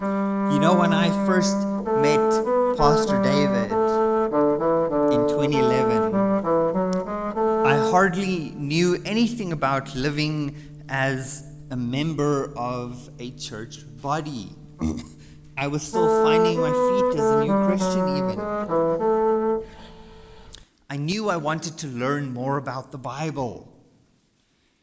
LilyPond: \new Staff \with { instrumentName = "bassoon" } { \time 4/4 \tempo 4 = 98 g2. a4 | b8 a8 g4 a4 d8 e8 | d4 a4 g8 e8 fis8 gis8 | a4 d2.~ |
d1~ | d1~ | d2 a4 b4 | a8 g8 fis4 gis8 e8 a4 | }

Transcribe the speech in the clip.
You know, when I first met Pastor David in 2011, I hardly knew anything about living as a member of a church body. I was still finding my feet as a new Christian, even. I knew I wanted to learn more about the Bible.